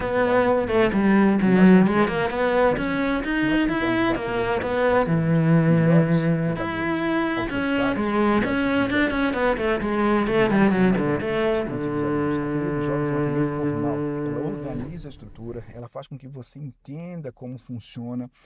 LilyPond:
\new Staff \with { instrumentName = "cello" } { \time 4/4 \tempo 4 = 130 b4. a8 g4 fis4 | gis8 ais8 b4 cis'4 dis'4 | e'4 ais4 b4 e4~ | e2~ e16 e'4.~ e'16~ |
e'16 cis'4 gis4 cis'4 d'8 cis'16~ | cis'16 b8 a8 gis4 a8 g8 fis8 d16~ | d16 a4 d2~ d8.~ | d1 | }